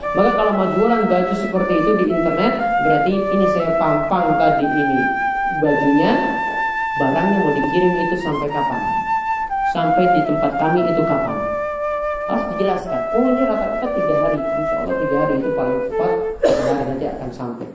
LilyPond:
\new Staff \with { instrumentName = "flute" } { \time 4/4 \tempo 4 = 117 d''4 e''2 d''4 | e''4 f''4 d''4 e''4 | f''4 g''2 a''4~ | a''1 |
ais''16 c'''16 ais''8 a''4. g''8 f''4 | e''8 f''16 g''16 e''4 d''2~ | d''4 e''2 d''4 | e''4 c''4 b'4 a'4 | }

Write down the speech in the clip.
Maka kalau mau jualan baju seperti itu di internet Berarti ini saya pampang tadi ini. Bajunya barangnya mau dikirim itu sampai kapan? Sampai di tempat kami itu kapan? Harus dijelaskan. Oh ini rata-rata tiga hari. Insya Allah tiga hari itu paling cepat. Tiga hari nanti akan sampai.